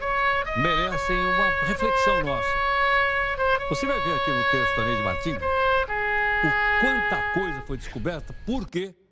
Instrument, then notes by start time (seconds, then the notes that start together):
oboe
0.00 C#5
0.45 D#5
0.90 C#5
1.78 C5
2.25 C#5
3.37 C5
3.58 C#5
5.41 C5
5.88 G#4